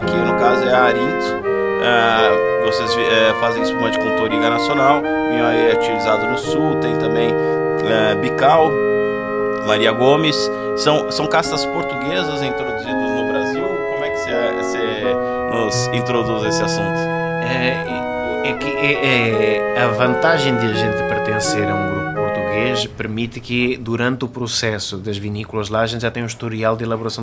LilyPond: <<
  \new Staff \with { instrumentName = "trumpet" } { \time 4/4 \tempo 4 = 84 f'4 c''4 dis''2 | d''4 dis''4 f''4 g''4 | f''4 dis''2.~ | dis''1 |
f''4 fis''4 gis''4 e''4~ | e''4 dis''2 gis''4~ | gis''4 fis''4 e''4 dis''4 | fis''4 gis''4 fis''4 dis''4 | }
  \new Staff \with { instrumentName = "horn" } { \time 4/4 c'4 f'4 ais'4 c''4 | ais'4. a'8 ais'2~ | ais'8 gis'8 g'2. | gis'1~ |
gis'4 a'4 gis'2 | fis'4 b'2.~ | b'4. a'8 gis'8 ais'8 c''4~ | c''4 cis''2 c''4 | }
  \new Staff \with { instrumentName = "trombone" } { \time 4/4 gis4 c'4 g'4 f'4~ | f'4 dis'4 f'4 dis'4 | d'4 ais2. | c'1 |
cis'2 dis'4 e'4 | cis'4 fis'2 e'4~ | e'4 dis'4 e'8 fis'8 gis'4 | a'4 gis'4 fis'4 gis'4 | }
  \new Staff \with { instrumentName = "tuba" } { \time 4/4 f8 g8 gis4 g4 a4 | ais4 c'4 d'4 dis'4 | ais4 dis2. | gis1 |
cis'2 c'4 cis'4 | ais4 b4 b,4 e4~ | e4 b4 cis'4 gis4 | fis4 f4 dis4 gis4 | }
>>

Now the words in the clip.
que no caso é a Arinto. Uh, vocês uh, fazem espumante com Toriga Nacional, vinho aí é utilizado no sul, tem também uh, Bical, Maria Gomes. São, são castas portuguesas introduzidas no Brasil? Como é que você, nos introduz esse assunto? É, é que é, é, a vantagem de a gente pertencer a um grupo português permite que durante o processo das vinícolas lá a gente já tem um historial de elaboração